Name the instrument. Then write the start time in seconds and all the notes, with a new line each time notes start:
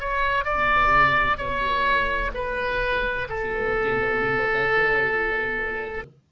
oboe
0.00 C#5
0.44 D5
1.37 C#5
2.34 B4
3.29 A4